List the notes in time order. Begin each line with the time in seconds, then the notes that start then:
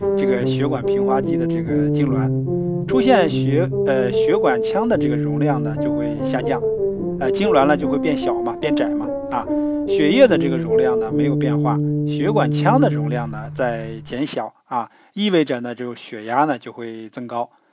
0.01 G3
0.40 C3
0.82 G3
1.23 E3
1.66 D3
2.07 C3
2.46 F3
2.88 G3
3.30 C3
3.71 G3
4.10 A3
4.93 D3
5.75 D4
6.18 C4
6.41 A#3
6.60 A3
6.77 G3
6.99 F3
7.21 G3
7.42 A3
7.60 F3
7.81 C4
8.21 F4
8.61 D4
9.04 C#4
9.46 D4
9.86 G3
10.29 E3
10.67 A3
11.09 D3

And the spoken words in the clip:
这个血管平滑肌的这个痉挛，出现血呃血管腔的这个容量呢就会下降。呃，痉挛了就会变小嘛，变窄嘛，啊，血液的这个容量呢没有变化，血管腔的容量呢在减小啊，意味着呢这个血压呢就会增高，